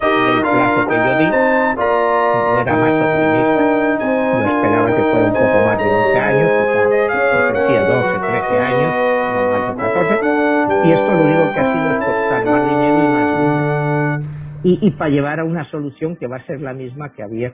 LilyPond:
<<
  \new Staff \with { instrumentName = "trumpet" } { \time 4/4 \tempo 4 = 135 dis''4 f''4 g''4 a''4 | ais''2 g''2~ | g''4 gis''2 g''4 | gis''4 ais''4 gis''4. dis''8 |
f''4 fis''4. e''8 dis''4~ | dis''2 e''4 fis''4 | g''2. a''4 | fis''1 | }
  \new Staff \with { instrumentName = "horn" } { \time 4/4 ais'2. c''4 | d''2 ais'2~ | ais'4 c''4 ais'2 | c''4 cis''4 c''2 |
cis''2 b'8 ais'8 b'4~ | b'2 a'2 | b'2 c''8 ais'8 a'4~ | a'1 | }
  \new Staff \with { instrumentName = "trombone" } { \time 4/4 g'4 f'4 dis'2 | f'2 dis'2~ | dis'2 f'4 dis'4~ | dis'2. gis'4~ |
gis'4 cis'4 fis'2~ | fis'2 e'4 d'4~ | d'2 e'2 | d'1 | }
  \new Staff \with { instrumentName = "tuba" } { \time 4/4 dis'4 d'4 dis'4 c'4 | ais2 dis4 dis'4 | d'4 c'4 d'4 dis'8 d'8 | c'8 ais8 gis8 g8 gis2 |
cis'8 b8 ais8 gis8 fis4 b4~ | b2 cis'4 d'4 | g2 c'4 cis'4 | d'2 d2 | }
>>